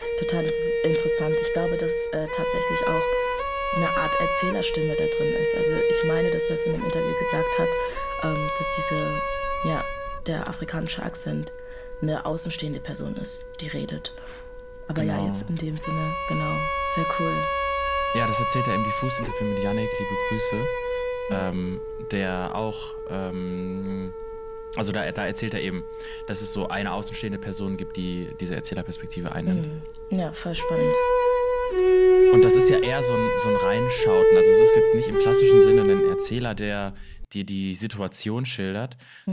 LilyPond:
\new Staff \with { instrumentName = "viola" } { \time 4/4 \tempo 4 = 53 ais'2 b'4 cis''4 | ais'2 b'4 cis''4~ | cis''4 b'2.~ | b'2 cis''2~ |
cis''4 b'2 a'4~ | a'1~ | a'2. b'4 | fis'4 b'4 a'4 g'4 | }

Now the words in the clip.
total interessant. Ich glaube, dass äh, tatsächlich auch eine Art Erzählerstimme da drin ist. Also ich meine, dass er es in einem Interview gesagt hat, ähm, dass diese, ja, der afrikanische Akzent eine außenstehende Person ist, die redet. Aber genau. ja, jetzt in dem Sinne, genau, sehr cool. Ja, das erzählt er im Diffus-Interview mit Yannick, liebe Grüße, ähm, der auch, ähm, also da, da erzählt er eben, dass es so eine außenstehende Person gibt, die diese Erzählerperspektive einnimmt. Mhm. Ja, voll spannend. Und das ist ja eher so ein, so ein Reinschauten. Also es ist jetzt nicht im klassischen Sinne ein Erzähler, der dir die Situation schildert, mhm.